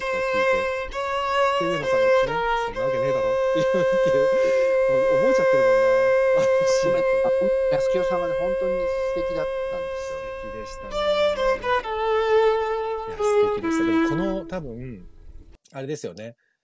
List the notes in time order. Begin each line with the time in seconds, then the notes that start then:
0.00 C5
0.92 C#5
1.83 C5
2.26 A#4
2.74 C5
10.91 D5
11.36 C5
11.62 B4
11.83 A4
13.16 G#4
13.61 E4